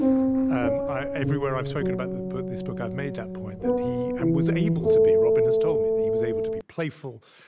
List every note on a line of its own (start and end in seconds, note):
0.00 0.60 C4
0.62 1.22 C#4
1.22 1.80 C#3
1.80 3.60 F#3
3.63 4.19 B3
4.19 4.79 E3
4.83 6.61 A3